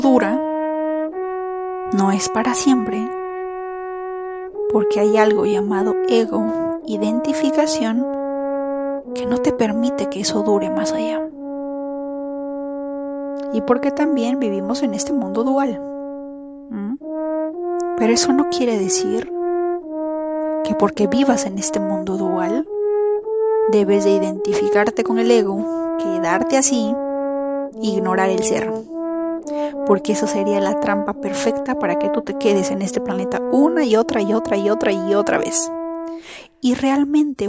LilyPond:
\new Staff \with { instrumentName = "horn" } { \time 4/4 \tempo 4 = 53 dis'4 fis'2. | gis'4 fis'8 e'8 dis'4 cis'4 | b8 cis'8 dis'4 cis'2~ | cis'2. dis'8 f'8~ |
f'8 fis'8 f'8 dis'4 cis'8 dis'8 e'8 | gis'8 a'8 dis'8 gis'8 fis'8 e'4 cis'8~ | cis'8 a4 e'8 d'16 cis'16 d'4 cis'8 | d'8 cis'8 b4 e'2 | }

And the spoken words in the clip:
dura, no es para siempre, porque hay algo llamado ego, identificación, que no te permite que eso dure más allá y porque también vivimos en este mundo dual. Pero eso no quiere decir que porque vivas en este mundo dual, debes de identificarte con el ego, quedarte así, ignorar el ser. porque eso sería la trampa perfecta para que tú te quedes en este planeta una y otra y otra y otra y otra vez. Y realmente